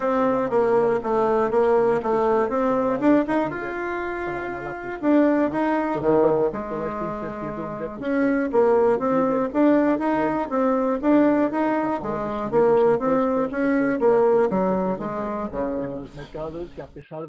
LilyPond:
\new Staff \with { instrumentName = "bassoon" } { \time 4/4 \tempo 4 = 120 c'4 ais4 a4 ais4 | a4 c'4 d'8 dis'8 f'4~ | f'2 d'4 dis'4 | dis4 gis2. |
cis'4 ais4 c'4 d'4 | dis'4 c'4 d'4 dis'4 | gis4 ais4 c'4 cis'4 | ais4 fis4 gis4 cis4 | }